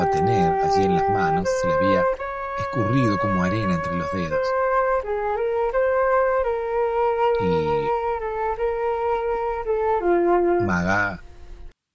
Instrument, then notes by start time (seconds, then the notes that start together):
flute
0.00 G4
1.44 C5
2.18 C#5
4.30 C5
5.03 G#4
5.36 A#4
5.72 C5
6.44 A#4
8.20 A4
8.57 A#4
9.65 A4
10.00 F4